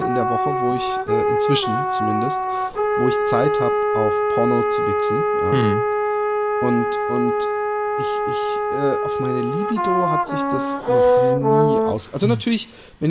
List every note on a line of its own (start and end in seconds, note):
0.00 1.07 F#4
1.07 1.61 G#4
1.61 2.71 F#4
2.75 9.76 G#4
9.76 10.27 F4
10.27 10.82 C#4
10.86 11.40 B3
11.40 11.95 A3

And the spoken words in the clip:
in der Woche, wo ich äh, inzwischen zumindest, wo ich Zeit habe, auf Porno zu wichsen. Ja. Und, und ich, ich, äh, auf meine Libido hat sich das noch nie aus. Also natürlich, wenn